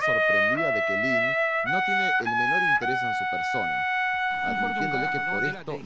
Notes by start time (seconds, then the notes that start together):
0.00 D#5
0.56 E5
1.66 F#5
2.24 G#5
2.81 F#5